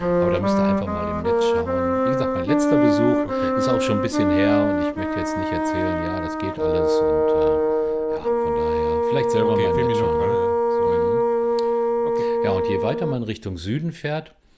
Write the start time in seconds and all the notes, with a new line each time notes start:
0.00 F3
0.41 G3
0.85 G#3
1.23 A#3
1.64 C4
2.46 D4
3.27 C4
4.11 D4
4.95 D#4
6.56 D#3
8.22 A#3